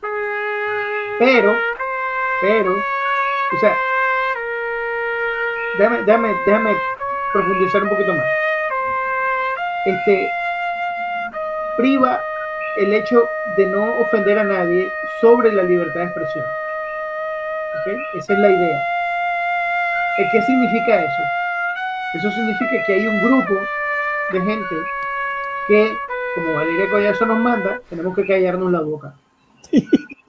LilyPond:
\new Staff \with { instrumentName = "trumpet" } { \time 4/4 \tempo 4 = 69 gis'4. ais'8 c''4 cis''4 | c''4 ais'2 c''4 | cis''4 dis''4 c''4 f''4~ | f''4 dis''2.~ |
dis''1~ | dis''4 f''2.~ | f''4 fis''4 e''4 d''4 | cis''2 b'2 | }